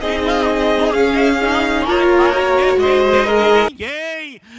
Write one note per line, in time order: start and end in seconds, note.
0.00 0.94 C4
0.00 0.93 D#4
0.00 1.84 G#4
0.00 0.92 D#5
0.92 1.39 C#4
0.92 1.86 C#4
0.92 1.84 F5
1.41 1.87 D#4
1.84 2.76 A#3
1.84 2.33 F4
1.84 2.77 A#4
1.84 2.79 C#5
2.33 3.25 F#4
2.76 3.68 G#3
2.76 3.26 C5
2.76 3.68 D#5
3.26 3.68 G#4
3.26 3.68 A#4